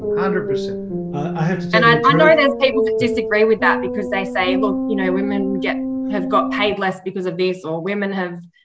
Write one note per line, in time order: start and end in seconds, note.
0.00 0.45 G#3
0.45 0.89 G3
0.89 1.78 F3
1.81 2.70 A#3
2.70 3.59 A3
3.59 4.45 B3
4.45 6.69 C4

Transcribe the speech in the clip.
hundred percent. Uh, I have to tell And I, you the I know there's people that disagree with that because they say, look, you know, women get have got paid less because of this, or women have,